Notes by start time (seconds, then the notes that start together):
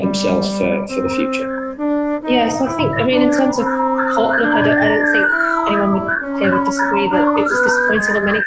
0.00 G3
0.87 C4
1.77 D4
2.21 D#4
2.65 E4
3.10 D4
3.57 C4
4.41 D4
5.29 E4
6.20 C#4
7.09 D4
7.50 B3
7.96 G#3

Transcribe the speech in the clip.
themselves for for the future? Yeah, so I think I mean in terms of look, I don't I don't think anyone would here would disagree that it was disappointing on many